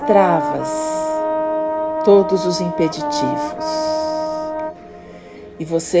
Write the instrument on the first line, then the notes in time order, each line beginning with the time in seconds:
trombone
0.00 D4
0.57 D#4
2.96 D4
3.56 D#4